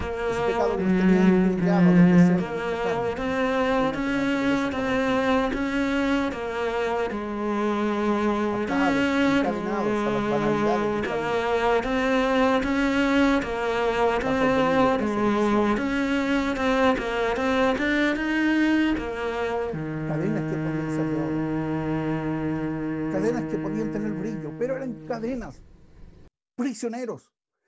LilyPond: \new Staff \with { instrumentName = "cello" } { \time 4/4 \tempo 4 = 76 ais4 fis4 f4 ais4 | c'4 cis'4 c'4 cis'4 | ais4 gis2 cis'4 | gis2 ais4 c'4 |
cis'4 ais4 c'4 gis4 | cis'4 c'8 ais8 c'8 d'8 dis'4 | ais4 dis2.~ | dis1 | }